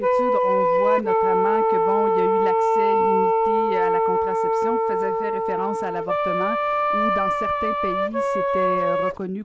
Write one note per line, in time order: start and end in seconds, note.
0.00 1.02 B4
1.03 6.06 A4
6.06 8.10 D5
8.11 9.12 C#5